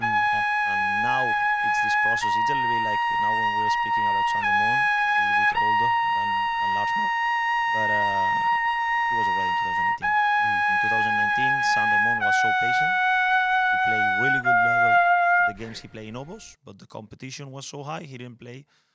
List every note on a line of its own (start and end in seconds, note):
0.00 2.21 G#5
2.21 4.42 A#5
4.42 5.53 G#5
5.54 9.98 A#5
10.01 12.20 G#5
12.20 14.42 F#5
14.43 15.55 F5